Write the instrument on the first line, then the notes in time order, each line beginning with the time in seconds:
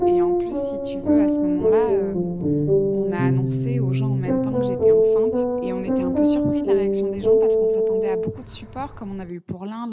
tuba
0.00 F4
0.50 C#4
1.05 D4
1.62 A3
1.87 G3
2.14 F3
2.41 D3
2.66 G3
3.18 C3
4.27 C4
4.52 B3
4.79 A3
5.32 B3
5.87 C4
6.14 D4
6.65 G3
7.22 A3